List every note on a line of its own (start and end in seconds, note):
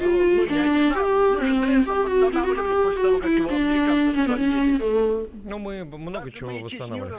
0.00 0.46 F4
0.49 0.94 D4
0.94 1.38 G4
1.38 1.84 C4
1.86 2.07 G4
2.07 2.30 F#4
2.33 2.43 E4
2.43 2.55 F#4
2.56 2.96 G4
2.96 3.19 F#4
3.23 3.46 E4
3.50 4.14 D4
4.14 4.26 C#4
4.26 4.36 B3
4.36 4.79 C#4
4.79 5.25 A3